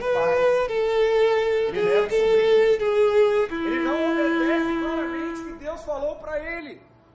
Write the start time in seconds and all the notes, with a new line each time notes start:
0.00 B4
0.68 A4
1.74 G#4
2.10 A4
2.79 G#4
3.49 E4